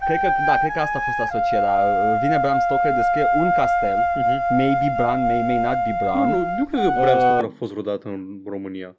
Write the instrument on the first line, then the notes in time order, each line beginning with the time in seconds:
flute
0.00 G5
0.67 G#5
1.29 F5
6.74 F#5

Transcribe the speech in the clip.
Cred că, da, cred că asta a fost asocierea. Vine Bram Stoker, descrie un castel, Uh-huh. maybe Bran, may, may not be Nu, Bran. nu, nu cred că Bram Uh, Stoker a fost vreodată în România.